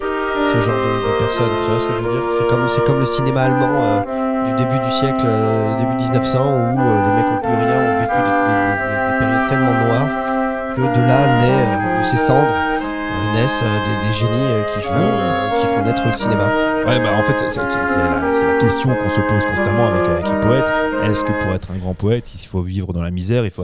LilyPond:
<<
  \new Staff \with { instrumentName = "flute" } { \time 4/4 \tempo 4 = 89 dis''2. d''4~ | d''4 g''8 f''8 e''2~ | e''4. f''8 g''4 f''4~ | f''4 e''2. |
f''4 g''2 gis''4~ | gis''4 dis''4 f''2 | dis''4 c''4 gis'4 ais'4 | c''4 d''4 dis''4 c''4 | }
  \new Staff \with { instrumentName = "oboe" } { \time 4/4 ais'4 c''2 ais'4~ | ais'4 g'2.~ | g'2. a'4 | g'1 |
ais'4. gis'8 ais'4 c''4~ | c''2 cis''4. c''8 | ais'4 gis'4 f'4 g'4 | gis'2 ais'4. gis'8 | }
  \new Staff \with { instrumentName = "clarinet" } { \time 4/4 g'2 f'2~ | f'4 d'4 c'2~ | c'2 d'4 c'4 | d'4 c'2. |
d'4 dis'2.~ | dis'4 gis'2 cis'4 | dis'2 cis'2 | dis'4 f'4 dis'2 | }
  \new Staff \with { instrumentName = "bassoon" } { \time 4/4 dis'8 d'8 c'8 ais8 a4 ais4~ | ais4 b4 c'2 | c4 c'4 b4 a4 | b4 c'4 c4 c'4 |
ais8 gis8 g8 f8 dis4 gis4~ | gis2 cis'8 c'8 ais8 gis8 | g8 dis8 gis4 cis'8 c'8 ais4 | gis4 g8 f8 g8 dis8 gis4 | }
>>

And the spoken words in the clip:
ce genre de, de personnes. Tu vois ce que je veux dire? C'est comme, c'est comme le cinéma allemand euh, du début du siècle, euh, début 1900, où euh, les mecs ont plus rien, ont vécu des, des- des- des- des périodes tellement noires que de là naît, euh, de ces cendres, naissent euh, des, des génies euh, qui, font, Ah euh, qui font naître le cinéma. Ouais, bah, en fait, c'est- la, la question qu'on se pose constamment avec, avec les poètes. Est-ce que pour être un grand poète, il faut vivre dans la misère, il faut